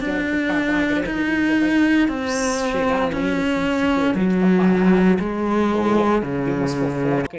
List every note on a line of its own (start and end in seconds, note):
0.00 1.03 D4
1.05 2.08 D#4
2.08 3.11 C4
3.12 4.14 C#4
4.14 5.18 F#3
5.19 6.22 G#3
6.22 7.25 C#3